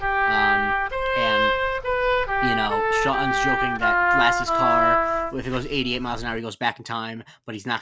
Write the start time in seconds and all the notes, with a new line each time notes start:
0.00 G4
0.91 C5
1.84 B4
2.27 G4
2.69 A4
3.11 G4
3.80 F4
4.45 E4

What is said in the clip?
Um, and you know, Shawn's joking that Lassie's car, if it goes 88 miles an hour, he goes back in time, but he's not